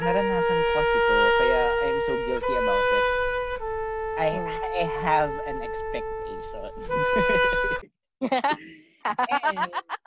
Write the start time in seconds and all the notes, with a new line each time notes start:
0.00 A#4
2.41 B4
3.59 A4
6.88 B4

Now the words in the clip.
Naranasan ko kasi to. Kaya I'm so guilty about it. I Hmm. I have an expectation. And,